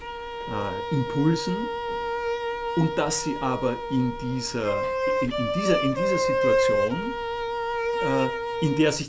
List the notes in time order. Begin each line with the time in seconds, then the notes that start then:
0.00 A#4
4.63 C5
5.30 D5
5.95 C5
6.89 A#4